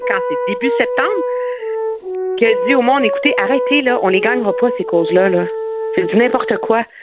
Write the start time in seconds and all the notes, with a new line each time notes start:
0.00 B4
0.60 A#4
0.80 B4
1.58 A4
2.02 F#4
2.42 B4
2.82 C#5
3.22 B4
3.85 A4
4.04 G#4
4.44 B4
4.79 A4